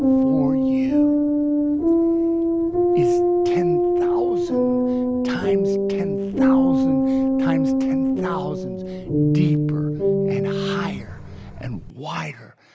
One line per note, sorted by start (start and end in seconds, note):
0.00 0.88 C4
0.88 1.79 D4
1.81 2.72 E4
2.73 4.49 F4
4.49 5.40 B3
5.42 6.33 G3
6.36 8.14 C4
8.14 9.05 F#3
9.10 9.98 D3
9.98 10.89 G3